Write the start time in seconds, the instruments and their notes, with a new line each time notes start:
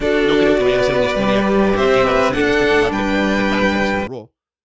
0.00 cello D4, viola F#4, violin A4 D5
0.58 cello B3, violin B4
1.15 cello G3, viola G4
1.76 cello C4, violin C5 E5
2.04 violin B4
2.31 viola D4, cello D4, violin A4 F#5
2.91 cello G3, violin B4 G5